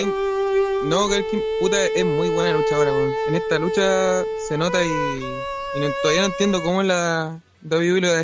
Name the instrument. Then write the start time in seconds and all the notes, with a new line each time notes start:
violin
0.00 G4
1.06 A4
4.65 B4
5.20 C#5